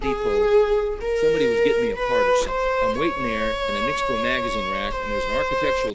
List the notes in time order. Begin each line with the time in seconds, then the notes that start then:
0.01 G#4
1.01 A#4
1.95 B4
2.47 C5
2.95 C#5
4.91 C5